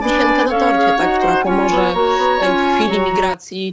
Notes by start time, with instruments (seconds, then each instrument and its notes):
0.00 bassoon B3, clarinet D4, oboe D5, flute G#5
0.49 bassoon C#4, clarinet A4, oboe C#5, flute F5
0.74 clarinet G#4
0.96 bassoon D#4, clarinet F#4, flute F#5
1.20 oboe C5
1.43 bassoon C#4, clarinet F4, oboe C#5, flute G#5
1.69 bassoon B3
1.93 bassoon A#3, clarinet F#4, flute A#5
2.17 bassoon B3
2.40 bassoon C#4, clarinet F4, flute G#5
2.87 bassoon F#3, clarinet F#4, flute A#5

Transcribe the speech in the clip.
wisienka na torcie, tak, która pomoże w chwili migracji,